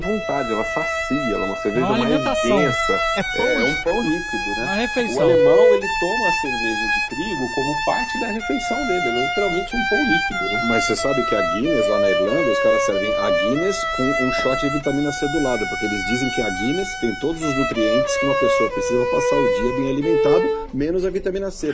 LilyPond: \new Staff \with { instrumentName = "violin" } { \time 4/4 \tempo 4 = 93 e''2. dis''4 | e''4 fis''4 gis''2 | b'4 a''4 gis''4 a''4~ | a''4 f''2 g''4 |
f''4 e''4 d''4 cis''4 | d''4 e''2 fis''4~ | fis''2. e''8 d''8 | cis''4 b'2 a'4 | }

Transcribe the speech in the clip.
vontade, ela sacia, ela é uma cerveja uma mais densa. É, é um pão líquido, né? Uma refeição. O alemão, ele toma a cerveja de trigo como parte da refeição dele, ela é literalmente um pão líquido, né? Mas você sabe que a Guinness lá na Irlanda, os caras servem a Guinness com um shot de vitamina C do lado, porque eles dizem que a Guinness tem todos os nutrientes que uma pessoa precisa pra passar o dia bem alimentado, menos a vitamina C.